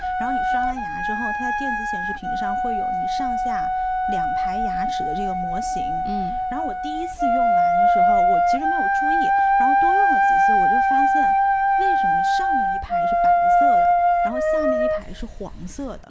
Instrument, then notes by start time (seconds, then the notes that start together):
flute
0.00 F#5
0.75 G#5
2.16 F#5
7.17 F5
8.56 G5
12.89 F5
14.29 D#5